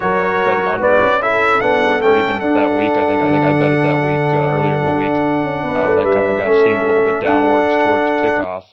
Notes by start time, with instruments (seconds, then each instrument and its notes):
0.00 tuba F#3, trombone F#4, horn A#4, trumpet C#5
0.79 tuba B3, horn B4, trumpet D5
1.00 tuba C#4
1.21 trombone E4, horn A4, trumpet E5
1.60 tuba B3, trombone D4, trumpet F#5
2.01 tuba A3, trombone C#4, trumpet G5
2.40 tuba D4, trombone D4, trumpet F#5
3.21 tuba D3
4.84 tuba D4
5.43 tuba C#4
5.63 tuba B3, horn B4
5.86 tuba A3
6.03 tuba G3, trumpet E5
6.44 tuba A3, trombone C#4, horn A4
7.24 tuba D4, trombone D4, trumpet F#5